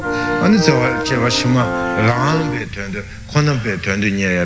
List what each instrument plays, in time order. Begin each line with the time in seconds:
0.00 bassoon A#2, clarinet D4, oboe F4, flute A#4
0.53 bassoon D#3, clarinet D#4, oboe G4
0.81 oboe F4
1.04 bassoon C3, oboe D#4
1.30 clarinet D4
1.56 bassoon F3, clarinet C4, oboe F4, flute A4
2.11 bassoon A#2, clarinet D4, flute A#4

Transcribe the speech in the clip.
ba da wo ane tsewa jewa shima rāng pē tuandu, khunam pē tuandu nye ya